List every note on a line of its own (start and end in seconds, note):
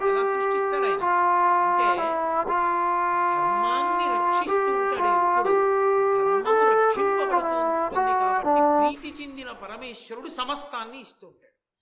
0.00 0.99 G4
1.00 1.97 F4
1.97 2.46 E4
2.47 4.46 F4
4.47 4.97 G4
4.97 5.45 F4
5.45 6.44 G4
6.45 6.95 A4
6.96 7.31 G4
7.31 7.42 F4
7.42 7.91 E4
7.95 8.43 F#4
8.43 8.93 D4